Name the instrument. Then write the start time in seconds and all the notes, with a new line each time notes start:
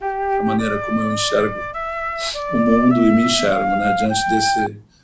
flute
0.00 G4
0.58 D5
1.73 E5
2.34 D5
2.90 E5
3.49 F5
4.09 G5